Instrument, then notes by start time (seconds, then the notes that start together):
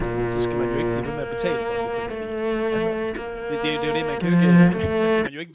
cello
0.00 A#2
1.04 A#3
2.09 A3
3.16 A#3
4.21 F3
4.72 A3